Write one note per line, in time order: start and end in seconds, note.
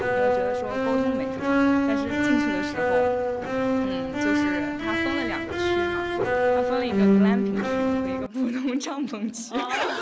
0.00 0.69 B3
0.69 1.38 C4
1.39 2.08 C#4
2.08 2.74 D4
2.74 3.43 B3
3.45 4.13 C4
4.13 4.79 D4
4.79 5.48 E4
5.51 6.20 F4
6.23 6.89 B3
6.89 7.58 G3
7.62 8.26 C4